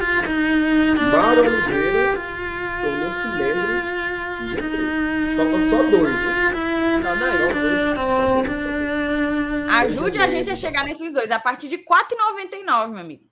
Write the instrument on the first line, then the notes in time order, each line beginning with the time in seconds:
cello
0.00 F4
0.26 D#4
0.97 D4
1.20 D#4
1.46 F4
1.72 G4
2.16 F4
4.60 D#4
6.04 F4
6.53 E4
7.02 F4
7.52 D4
7.96 C4
8.47 D4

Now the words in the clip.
Mário Oliveira tornou-se membro do GT. Falta só dois, viu? Só dois. Só dois, só dois, só dois. Ajude Seja a gente a chegar nesses dois, a partir de R$ 4,99, meu amigo.